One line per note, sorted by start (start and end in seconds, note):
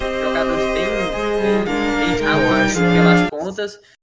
0.00 0.82 C4
0.00 1.10 G4
0.00 1.65 C5
0.00 1.65 D#5
0.86 1.13 A#3
1.12 1.38 G#3
1.12 1.66 G#4
1.38 1.66 G3
1.65 1.93 G#3
1.65 2.19 D4
1.65 2.74 A#4
1.65 2.20 F5
1.93 2.19 A#3
2.19 2.47 G#3
2.19 2.74 D#4
2.19 2.75 G5
2.49 2.74 G3
2.74 3.29 F3
2.74 3.29 D4
2.74 3.29 G#4
2.74 3.29 F5